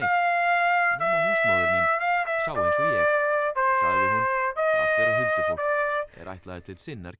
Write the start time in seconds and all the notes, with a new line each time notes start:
0.00 F5
0.99 E5
2.00 F5
2.26 E5
2.55 D5
3.55 C5
4.55 D#5
5.57 D5